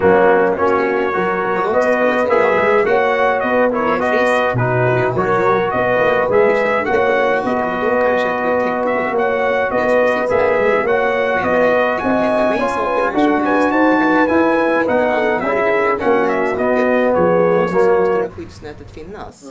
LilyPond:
<<
  \new Staff \with { instrumentName = "trumpet" } { \time 4/4 \tempo 4 = 105 fis'4 cis''2 dis''4 | e''4 fis''4 dis''8 cis''8 dis''4 | b'4 cis''4 dis''4 e''4 | fis''4 dis''2~ dis''8 e''8 |
fis''4 dis''4 e''4 fis''4 | dis''4 gis''2 fis''8 gis''8 | a''4 gis''4 fis''4 e''4 | fis''8 e''8 dis''4 cis''2 | }
  \new Staff \with { instrumentName = "horn" } { \time 4/4 cis'4 fis'4 ais'4 b'4~ | b'4 cis''4 b'8 ais'8 b'4 | fis'4 ais'4 b'2 | cis''4 b'2. |
cis''4 b'2 cis''4 | b'4 dis''4 cis''8 b'8 a'8 b'8 | c''8 b'2 a'8 gis'4 | fis'2 gis'4 fis'4 | }
  \new Staff \with { instrumentName = "trombone" } { \time 4/4 ais4 cis'4 fis'2 | gis'4 fis'4. e'8 fis'4 | dis'4 fis'2 gis'4 | fis'1~ |
fis'2 gis'4 fis'4~ | fis'2 f'4 fis'4~ | fis'4 e'4 dis'4 e'4 | cis'4 b2 ais4 | }
  \new Staff \with { instrumentName = "tuba" } { \time 4/4 fis4 ais4 fis4 b4 | ais8 gis8 ais4 b2 | b,4 fis4 b8 ais8 gis4 | ais4 b2. |
ais4 b4 ais8 gis8 ais4 | b4 c'4 cis'4 d'4 | dis'4 e'4 b4 cis'4 | ais4 b4 f4 fis4 | }
>>